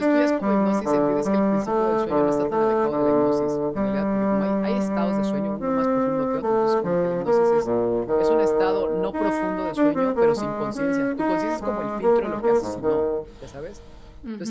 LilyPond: \new Staff \with { instrumentName = "bassoon" } { \time 4/4 \tempo 4 = 145 d'4 g4 d4 g4 | a4 d4 a4 d4~ | d4 g2.~ | g4. c'2 a8~ |
a8 f4 ais4 ais,4 dis8~ | dis2 dis'4. d'8 | c'8 ais8 gis4 cis'4 dis'4 | gis4 ais8 gis8 ais8 gis,8 dis4 | }